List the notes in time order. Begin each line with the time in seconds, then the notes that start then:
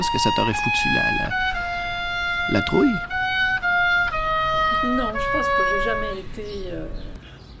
0.00 A#5
0.52 G#5
1.30 F#5
1.53 F5
3.09 F#5
3.61 F5
4.11 D#5
5.13 C#5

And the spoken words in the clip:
Est-ce que ça t'aurait foutu la, la, la trouille? Non, je pense pas. J'ai jamais été euh,